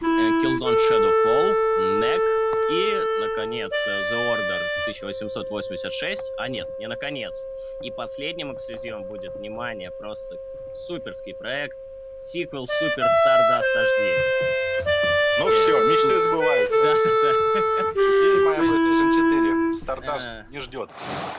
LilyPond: \new Staff \with { instrumentName = "clarinet" } { \time 4/4 \tempo 4 = 97 e'4 a'2.~ | a'2 d''2 | c''1~ | c''1~ |
c''1~ | c''8 d''8 e''4 c''2 | d''4 a'4. b'8 a'4~ | a'4 g'4 e'2 | }